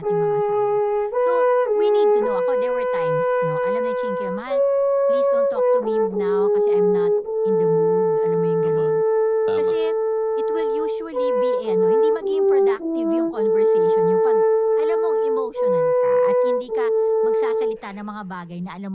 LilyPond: \new Staff \with { instrumentName = "horn" } { \time 4/4 \tempo 4 = 108 gis'2 b'4 gis'4 | b'1 | cis''2 b'8 a'8 gis'4~ | gis'4 a'2.~ |
a'1 | b'4 a'4 g'4 e'4 | a'1 | b'2 a'2 | }